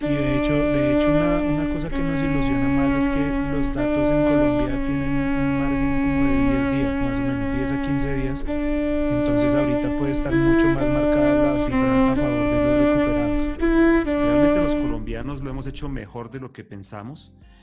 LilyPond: \new Staff \with { instrumentName = "viola" } { \time 4/4 \tempo 4 = 128 d'1 | cis'1 | d'2 cis'2~ | cis'1~ |
cis'2 d'2~ | d'2 e'4 d'4~ | d'4 c'4 d'2~ | d'4 e'4 d'2 | }